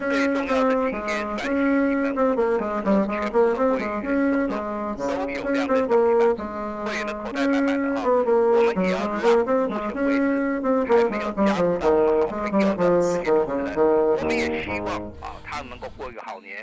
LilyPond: \new Staff \with { instrumentName = "bassoon" } { \time 4/4 \tempo 4 = 127 cis'4 c'4 gis4 cis'4~ | cis'8 c'8 ais8 gis8 g8 gis8 ais8 c'8 | gis8 cis'4 gis4 cis4 cis'8 | c'8 ais4 gis2 cis'8~ |
cis'4 b8 ais4 fis8 gis8 ais8 | c'8 gis8 cis'4. c'8 ais8 gis8 | g8 f8 dis4 gis8 g8 f4 | dis8 cis8 dis4 dis,4 gis,4 | }